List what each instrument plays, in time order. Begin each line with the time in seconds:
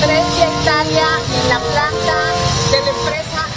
0.00 tuba D4, trombone F4, saxophone A#4, flute F5
0.63 tuba D#4, trombone D#4, flute A#4
0.93 tuba C#4, trombone F4
1.26 tuba C4, trombone F#4, saxophone A4, flute D#5
1.60 tuba A#3, saxophone A#4
1.88 tuba A3, trombone F4, saxophone C5, flute F5
2.54 tuba A#3, saxophone A#4, flute C#5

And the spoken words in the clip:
Brescia, Italia, en la planta de la empresa